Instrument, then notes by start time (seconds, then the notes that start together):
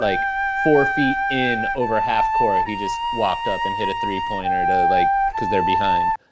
flute
0.00 G5
1.79 A5
2.65 A#5
4.42 G5
5.32 A5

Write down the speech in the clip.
like four feet in over half court. He just walked up and hit a three pointer to like because they're behind.